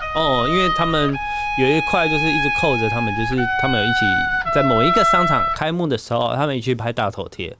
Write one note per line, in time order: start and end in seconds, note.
0.00 1.11 D#5
1.13 3.35 G#5
3.36 4.44 F#5
4.44 5.56 E5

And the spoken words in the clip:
哦，因为他们有一块就是一直扣着他们，就是他们有一起在某一个商场开幕的时候，他们一起拍大头贴。